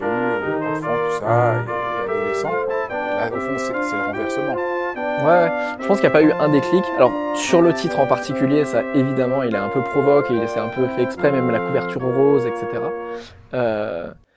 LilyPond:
<<
  \new Staff \with { instrumentName = "trumpet" } { \time 4/4 \tempo 4 = 145 ais'4. c''8 d''4 ais'4 | d''4 e''4 f''8 a''8 g''4 | e''4 f''4 g''4 a''4 | g''4 f''4 e''4 a''4~ |
a''4 ais''4. a''8 g''4 | e''2. f''4~ | f''4 g''2 f''4~ | f''4 cis''2. | }
  \new Staff \with { instrumentName = "horn" } { \time 4/4 f'4 g'8 a'8 ais'4 f'4 | ais'2 c''4 d''4 | c''4. b'8 c''2 | d''2 c''2~ |
c''4 d''4 e''4 d''4 | c''2. ais'4 | c''4 d''4 c''4 a'4~ | a'4 f'2. | }
  \new Staff \with { instrumentName = "trombone" } { \time 4/4 d'4 dis'4 f'4 d'4 | f'4 g'4 f'8 e'8 d'4 | g'4 f'4 g'4 f'4 | d'2 g'4 f'4~ |
f'2 g'2~ | g'2. f'4~ | f'2 e'4 c'4~ | c'4 ais2. | }
  \new Staff \with { instrumentName = "tuba" } { \time 4/4 ais4 dis4 ais4 ais,4 | ais4 a8 g8 a4 b4 | c'4 d'4 e'4 f'4 | b2 c'4 f4 |
f'8 e'8 d'4 c'4 b4 | c'2. cis'4 | a4 ais4 c'4 f4~ | f4 ais2. | }
>>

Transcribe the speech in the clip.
eues enfant tout ça et, et adolescent là, au fond, c'est le renversement. Ouais, je pense qu'il n'y a pas eu un déclic. Alors sur le titre en particulier, ça évidemment, il est un peu provoque et il s'est un peu fait exprès, même la couverture rose, etc. Euh,